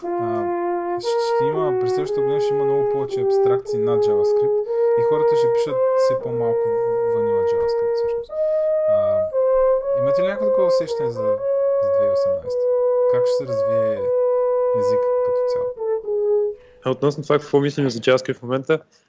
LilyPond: \new Staff \with { instrumentName = "horn" } { \time 4/4 \tempo 4 = 116 f'2 ais'4 fis'4 | gis'2 g'4 gis'4~ | gis'4 ais'2 c''4 | ais'1 |
dis''2 c''4 cis''4 | c''4 ais'8 c''8 cis''2 | b'2 cis''4 b'4~ | b'2~ b'8 a'8 gis'4 | }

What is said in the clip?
а, ще има, през следващата година ще има много повече абстракции над JavaScript и хората ще пишат все по-малко ванила JavaScript всъщност. А, имате ли някакво такова усещане за, за 2018? Как ще се развие език като цяло? А относно това какво мислим за JavaScript в момента,